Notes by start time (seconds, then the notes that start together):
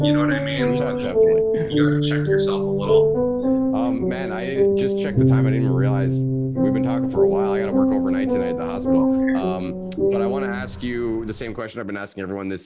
0.00 D4
0.29 C#4
0.57 B3
1.13 A3
1.71 D3
2.25 G3
2.86 A3
3.14 B3
3.42 C4
4.00 F#3
4.54 G3
5.16 C3
6.56 C4
7.14 G3
7.71 C4
8.27 B3
8.84 C4
9.41 F#3
9.98 G3